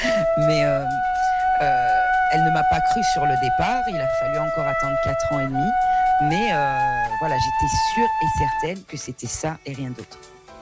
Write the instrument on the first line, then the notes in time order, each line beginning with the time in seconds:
flute
0.00 E5
0.78 F#5
3.91 E5
5.51 F#5
6.29 G#5
7.08 A5